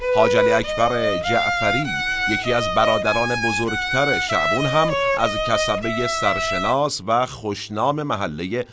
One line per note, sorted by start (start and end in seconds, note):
0.00 0.61 B4
0.63 1.23 D#5
1.23 1.84 F5
1.84 2.43 F#5
2.43 3.04 D#5
3.04 3.65 G#5
3.67 4.28 F#5
4.28 4.58 E5
4.58 4.89 D#5
4.89 5.18 C#5
5.18 5.80 D#5
5.82 6.74 E5